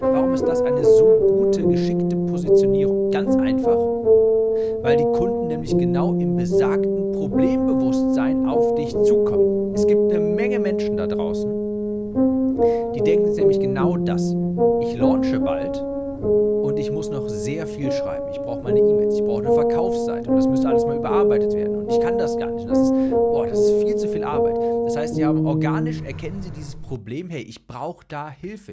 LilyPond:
\new Staff \with { instrumentName = "tuba" } { \time 4/4 \tempo 4 = 74 c'8 b8 a8 g8 f4 g4 | c'8 ais8 a4 ais4 f4 | g4 c'4. ais8 gis8 g8 | gis2. c'8 ais8 |
gis8 g8 f4 ais8 c'8 cis'4 | gis2 cis'4 gis4 | ais4 c'8 ais8 gis4 ais4 | c'8 ais8 gis4 ais4 dis4 | }